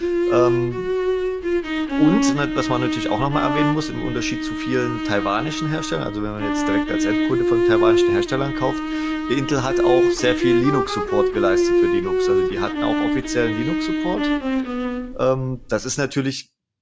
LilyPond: \new Staff \with { instrumentName = "viola" } { \time 4/4 \tempo 4 = 127 f'4. fis'4. f'8 dis'8 | cis'4 dis'2 d'4 | dis'1~ | dis'4. d'4 dis'4 f'8~ |
f'4. dis'2~ dis'8~ | dis'8 f'4 dis'8 f'8 g'8 gis'8 fis'8 | f'4. fis'4 f'16 dis'16 d'4 | dis'2 d'8 c'8 b4 | }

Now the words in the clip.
Ja. Ähm, und ne, was man natürlich auch nochmal erwähnen muss, im Unterschied zu vielen taiwanischen Herstellern, also wenn man jetzt direkt als Endkunde von taiwanischen Herstellern kauft, Intel hat auch sehr viel Linux-Support geleistet für Linux. Also die hatten auch offiziellen Linux-Support. Ähm, das ist natürlich